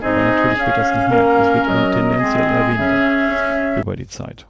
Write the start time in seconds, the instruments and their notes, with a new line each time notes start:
0.00 bassoon C4, clarinet D#4, oboe G#4, flute D#5
0.55 clarinet C#4, bassoon C#4, flute F5
1.09 bassoon A#3, oboe A#4
1.66 bassoon F#3, flute D#5
2.17 bassoon G#3, clarinet C4, oboe G#4
2.76 bassoon C#3, clarinet C#4, flute E5
3.27 bassoon C#4